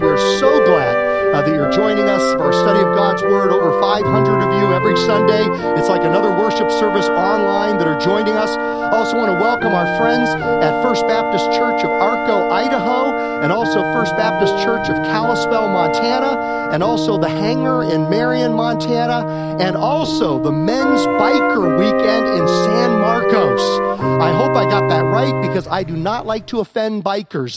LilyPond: <<
  \new Staff \with { instrumentName = "trumpet" } { \time 4/4 \tempo 4 = 75 d''2 e''4 d''4~ | d''4 c''2 ais'4~ | ais'2. f''4 | g''4 f''2.~ |
f''4 g''2 f''4~ | f''4 g''2.~ | g''2 f''4 dis''4 | d''2 c''2 | }
  \new Staff \with { instrumentName = "horn" } { \time 4/4 b'8 c''8 d''4. c''4. | b'4 g'4 a'4 f'4 | ais'1~ | ais'1~ |
ais'1~ | ais'1~ | ais'2 b'4 c''4~ | c''4 b'4 g'2 | }
  \new Staff \with { instrumentName = "trombone" } { \time 4/4 g'2. a'4 | g'8 f'8 e'4 c'4 d'4~ | d'1 | dis'4 d'2.~ |
d'4 dis'2 d'4~ | d'4 dis'2.~ | dis'2 f'4 g'4 | gis'4 g'8 f'8 dis'2 | }
  \new Staff \with { instrumentName = "tuba" } { \time 4/4 g8 a8 b8 g8 c'4 f4 | g4 c4 f4 ais4~ | ais1 | f8 dis8 ais2.~ |
ais4 dis8 f8 g8 dis8 ais4~ | ais4 dis2.~ | dis4 dis'4 d'4 c'4 | f4 g4 c2 | }
>>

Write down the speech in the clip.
We are so glad uh, that you're joining us for our study of God's Word. Over 500 of you every Sunday. It's like another worship service online that are joining us. Also want to welcome our friends at First Baptist Church of Arco, Idaho, and also First Baptist Church of Kalispell, Montana, and also the Hangar in Marion, Montana, and also the Men's Biker Weekend in San Marcos. I hope I got that right because I do not like to offend bikers.